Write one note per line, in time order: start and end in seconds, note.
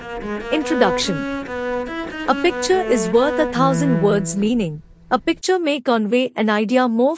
0.00 0.21 A#3
0.21 0.41 G#3
0.41 0.61 A#3
0.61 1.03 B3
1.03 1.45 C#4
1.46 1.87 B3
1.87 2.08 E4
2.10 2.28 D#4
2.28 2.48 C#4
2.48 2.69 B3
2.72 3.14 A3
3.14 3.54 B3
3.54 4.38 E3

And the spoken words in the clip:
Introduction A picture is worth a thousand words, meaning, a picture may convey an idea more